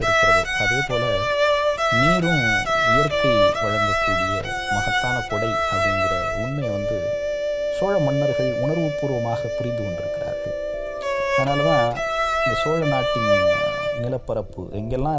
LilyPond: \new Staff \with { instrumentName = "violin" } { \time 4/4 \tempo 4 = 136 e''4 fis''4 d''2 | e''4 fis''4 e''4 d''4 | e''2 fis''2 | e''2. d''4~ |
d''1~ | d''1~ | d''4 cis''4 d''4 e''4~ | e''4 d''2. | }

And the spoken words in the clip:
இருக்கிறதோ அதே போல் நீரும் இயற்கை வழங்கக்கூடிய மகத்தான கொடை அப்படிங்கிற உண்மையை வந்து சோழ மன்னர்கள் உணர்வுபூர்வமாக புரிந்து கொண்டிருக்கிறார்கள். அதனால தான் இந்த சோழ நாட்டின் நிலப்பரப்பு எங்கெல்லாம்